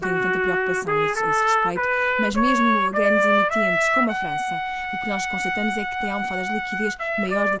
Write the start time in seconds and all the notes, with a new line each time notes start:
0.02 F#4
0.86 G#4
1.15 A4
1.76 B4
2.34 C#5
2.93 D5
3.50 E5
4.08 F#5
6.98 E5
7.29 D5